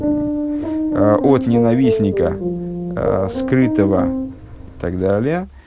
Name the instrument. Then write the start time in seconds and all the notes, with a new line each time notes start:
tuba
0.00 D4
0.62 D#4
0.90 D4
1.19 C4
1.52 A#3
1.82 A3
2.12 G3
2.40 F3
3.03 A#3
3.34 C4
3.61 D#4
3.96 C4